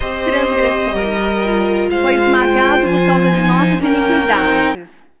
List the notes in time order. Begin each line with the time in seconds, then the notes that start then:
0.00 C4 G4 C5 D#5
0.93 G3 A#4
1.44 F4
1.89 G#3 C5 F5
2.39 G5
2.85 F3 G#5
3.33 D#4
3.79 A#3 C#4 A#4 G5
4.30 C4 D#4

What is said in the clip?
transgressões foi esmagado por causa de nossas iniquidades.